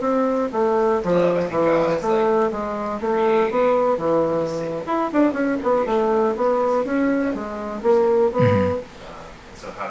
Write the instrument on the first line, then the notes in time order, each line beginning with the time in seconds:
bassoon
0.00 C4
0.52 A3
1.04 F3
1.50 E3
2.01 A3
2.51 G#3
3.00 A3
3.50 B3
3.97 E3
4.86 E4
5.12 D4
5.32 C#4
5.63 B3
5.85 A3
6.36 B3
6.84 C#4
7.34 G#3
7.82 A#3
8.32 B3